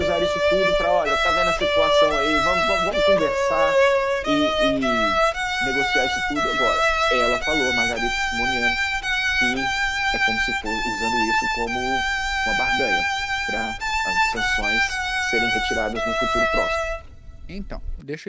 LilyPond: \new Staff \with { instrumentName = "violin" } { \time 4/4 \tempo 4 = 113 d''2 e''4 d''4 | e''4. d''8 cis''2 | dis''4 e''4 fis''2 | e''2 fis''4 g''4~ |
g''4 fis''4 g''2 | a''2 g''2~ | g''2 a''4 fis''8 g''8 | fis''2 e''2 | }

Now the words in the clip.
usar isso tudo para, olha, tá vendo a situação aí, vamos, vamos, vamos conversar e, e negociar isso tudo agora ela falou, a Margarita Simoniano, que é como se fosse usando isso como uma barganha para as sanções serem retiradas no futuro próximo. Então, deixa